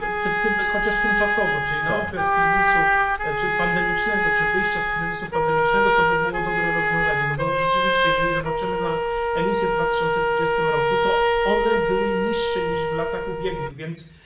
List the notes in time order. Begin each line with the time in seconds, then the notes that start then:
0.00 G#4
2.16 G4
3.18 G#4
5.32 A#4
6.33 G#4
7.37 C5
8.44 A#4